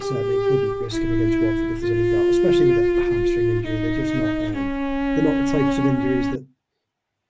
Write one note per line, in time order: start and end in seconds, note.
0.00 0.90 G4
0.91 1.82 E4
1.82 3.64 F4
3.64 4.54 D#4
4.54 6.36 C#4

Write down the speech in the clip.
certainly wouldn't risk him against Watford if there's any doubt, especially with a, a hamstring injury. They're just not. Um, they're not the types of injuries that